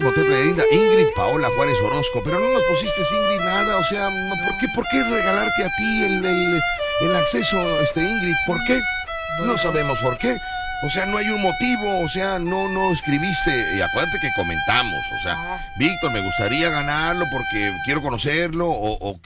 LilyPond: \new Staff \with { instrumentName = "violin" } { \time 4/4 \tempo 4 = 106 g'4 a'4 b'2 | c''4 d''4 e''4 g''4~ | g''8 f''8 e''8 f''8 g''4 f''4 | d''4 e''8 d''8 g''4 fis''4 |
e''2 fis''2~ | fis''2 a''4 g''4~ | g''1 | f''2 g''2 | }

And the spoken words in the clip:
Motel Playa Linda, Ingrid Paola Juárez Orozco, pero no nos pusiste Ingrid nada, o sea, no, ¿por qué, por qué regalarte a ti el, el, el acceso, este Ingrid? ¿Por qué? No sabemos por qué. O sea, no hay un motivo, o sea, no, no escribiste, y acuérdate que comentamos, o sea, Víctor, me gustaría ganarlo porque quiero conocerlo, o, o,